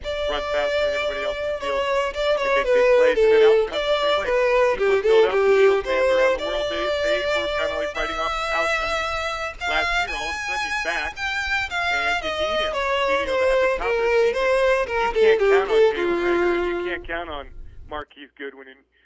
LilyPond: \new Staff \with { instrumentName = "violin" } { \time 4/4 \tempo 4 = 113 d''2. cis''4 | d''8 cis''8 b'4 a'4 d''4 | b'4 g'8 a'8 g'4 c''4 | d''2. e''4~ |
e''2 f''4 gis''4~ | gis''4 g''4 f''4 dis''4 | cis''4 c''4 ais'4 c''4 | ais'8 a'8 g'8 a'8 f'2 | }